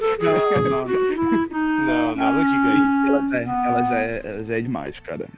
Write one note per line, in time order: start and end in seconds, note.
0.00 0.16 A4
0.17 0.82 G#4
0.84 1.13 F#4
1.13 1.46 E4
1.49 2.13 D#4
2.13 3.43 C#4
3.43 4.08 B3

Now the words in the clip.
Não, não, não. Não, não, não diga isso. Ela já, é, ela, já é, ela já é demais, cara.